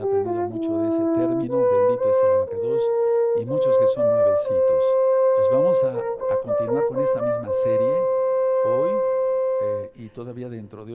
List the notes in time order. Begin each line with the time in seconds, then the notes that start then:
0.00 G4
0.25 F4
0.50 E4
1.48 B4
1.97 C5
2.47 A#4
3.47 C5
3.96 D5
4.44 C5
5.93 A#4
6.19 C5
6.47 D5
6.68 A#4
6.94 C5
7.19 D5
7.46 C5